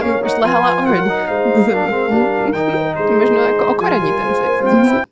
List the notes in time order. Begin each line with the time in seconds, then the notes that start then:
0.00 A#3 C#4 C#5 F5
0.22 D#4 F#5
0.42 F3 F4 B4 G#5
0.84 F#3 A#4 F#5
1.08 D#4
1.27 G#3 C5 F5
1.68 A#3 D4 A#4
1.89 G#3 C4
2.09 G3 D4
2.51 D#3 D#4 G5
2.95 G#3 G#4 C5
3.78 F3 F4 G#5
4.00 G3 A#4
4.22 G#3 C5
4.45 A#3
4.61 C4 G5
4.86 E4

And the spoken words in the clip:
som šlehala oheň do sebe. Mm. To možno ako okorení ten sex zase.